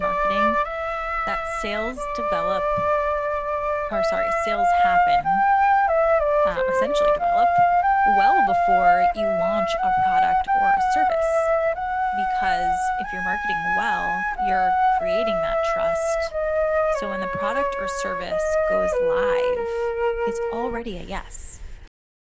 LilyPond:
\new Staff \with { instrumentName = "flute" } { \time 4/4 \tempo 4 = 92 d''4 e''2 d''4~ | d''2 e''4 f''4 | g''4 e''8 d''8 c''8 d''8 f''4 | g''4 f''4 e''4 fis''4 |
g''8 fis''8 e''4 fis''2 | gis''2 fis''4 e''4~ | e''4 dis''4 cis''2 | dis''4 b'4 ais'2 | }